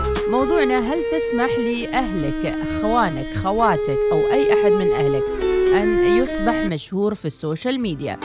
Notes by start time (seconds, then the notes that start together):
0.00 G#4
0.86 A#4
1.81 D#4
3.58 G#4
5.37 F#4
5.80 F4
6.26 D#4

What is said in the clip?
موضوعنا هل تسمح لأهلك خوانك خواتك أو أي أحد من أهلك أن يصبح مشهور في السوشيال ميديا؟